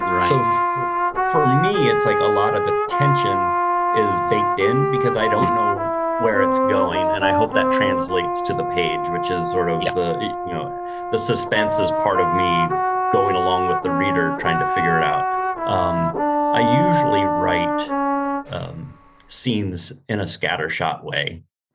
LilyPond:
\new Staff \with { instrumentName = "trombone" } { \time 4/4 \tempo 4 = 104 f'2 fis'4 gis'4~ | gis'4 f'2. | g'4 f'4 e'4 c'4 | dis'8 d'8 c'4 f'2~ |
f'1 | dis'4 f'4 fis'2 | cis'4 fis'2 e'4 | d'2. cis'4 | }